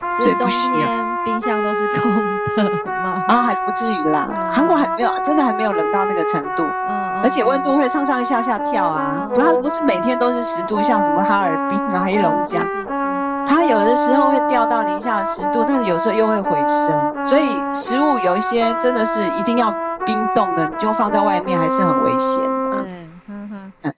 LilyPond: \new Staff \with { instrumentName = "trombone" } { \time 4/4 \tempo 4 = 84 f'2 gis'2 | fis'2 e'4 fis'4 | gis'4 fis'2. | d'8 cis'8 b8 e'4. d'4 |
cis'4 d'8 g'8 cis'4 d'4~ | d'4 e'8 d'8 e'4 d'4 | cis'4 fis'4 e'2 | fis'4 e'8 d'8 c'2 | }